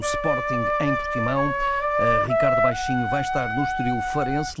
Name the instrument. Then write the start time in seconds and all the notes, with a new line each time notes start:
flute
0.01 D5
1.35 C#5
1.81 D5
2.28 E5
2.71 F#5